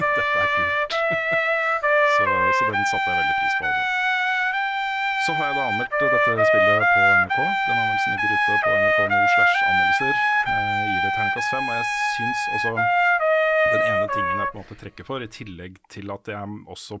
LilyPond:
\new Staff \with { instrumentName = "trumpet" } { \time 4/4 \tempo 4 = 132 d''2 e''2 | d''4 c''4 g''2 | fis''2 g''2~ | g''4 d''4 dis''4 f''4 |
g''2 gis''4 dis''4 | f''4 g''4 gis''4 g''4~ | g''4 gis''2. | f''4 dis''2 cis''4 | }